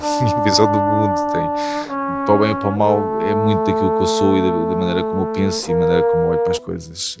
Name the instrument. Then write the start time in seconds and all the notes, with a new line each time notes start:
trombone
0.00 D4
1.86 C#4
2.81 A3
5.65 A#3